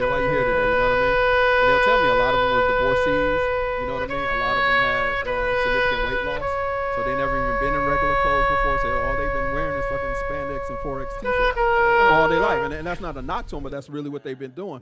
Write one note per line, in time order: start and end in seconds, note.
0.00 4.08 B4
4.08 5.25 C#5
5.25 6.40 B4
6.40 11.21 C#5
11.24 11.53 B4
11.56 12.72 A#4